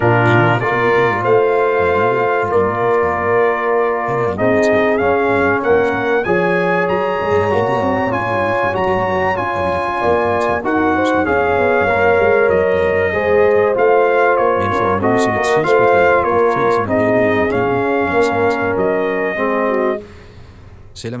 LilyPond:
<<
  \new Staff \with { instrumentName = "trumpet" } { \time 4/4 \tempo 4 = 96 ais'4 d''4 f''2 | d''2. dis''4 | f''4 fis''4 gis''4 ais''4~ | ais''4 gis''4 ais''4 gis''4~ |
gis''4 fis''4 f''2 | dis''2 f''4 cis''4 | dis''4 f''4 cis''4 dis''4 | f''2 dis''2 | }
  \new Staff \with { instrumentName = "horn" } { \time 4/4 f'4 ais'4 c''2 | ais'2. gis'4~ | gis'4 ais'4 cis''2~ | cis''1 |
d''4 ais'8 c''8 cis''2~ | cis''4 c''2~ c''8 ais'8 | a'8 ais'8 c''4 ais'4 gis'4~ | gis'4 ais'2 gis'8 fis'8 | }
  \new Staff \with { instrumentName = "trombone" } { \time 4/4 d'4 f'2.~ | f'2. dis'4 | cis'2 gis'2 | fis'4 f'4 fis'4 f'4~ |
f'4 fis'4 gis'4 ais'4~ | ais'4 gis'4 f'2 | fis'4 f'2 dis'4 | cis'2. c'4 | }
  \new Staff \with { instrumentName = "tuba" } { \time 4/4 ais,4 ais4 a2 | ais2. c'4 | cis'4 ais4 f4 fis8 gis8 | ais8 c'8 cis'4 fis4 cis'4 |
ais4 dis'4 cis'8 b8 ais8 gis8 | fis4 gis4 a4 ais8 cis'8 | c'8 ais8 a4 ais4 c'4 | cis'4 ais4 fis4 gis4 | }
>>